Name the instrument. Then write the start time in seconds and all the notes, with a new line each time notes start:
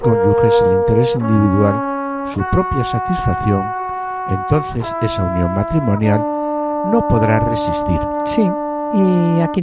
trombone
0.01 A#3
1.19 C#4
2.38 F#4
4.82 E4
6.01 D4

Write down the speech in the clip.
cónyuges el interés individual, su propia satisfacción, entonces esa unión matrimonial no podrá resistir. Sí, y aquí